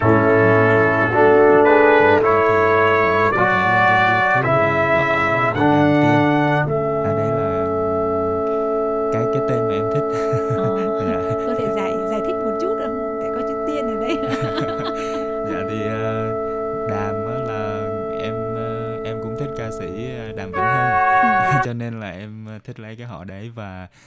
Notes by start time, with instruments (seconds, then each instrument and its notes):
0.00 tuba A2, trombone C#4, horn E4, trumpet A4
1.10 tuba A3, trombone D4, horn F#4
1.64 horn G#4, trumpet B4
2.22 trombone E4, horn A4, trumpet C#5
3.31 tuba F#3, trumpet D5
3.37 trombone F#4
4.43 tuba C#3, trombone E4, trumpet E5
5.53 tuba D3, trombone D4, trumpet F#5
6.65 tuba A3, trombone C#4, trumpet E5
20.53 trombone F#4, trumpet C#5